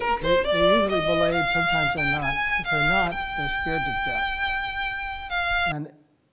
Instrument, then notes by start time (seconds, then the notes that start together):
violin
0.00 A#4
0.23 C5
0.44 D5
0.89 D#5
1.31 F5
1.97 G5
2.22 G#5
2.64 F5
3.11 G5
5.29 F5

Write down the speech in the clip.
they, they're usually belayed, sometimes they're not. If they're not, they're scared to death. And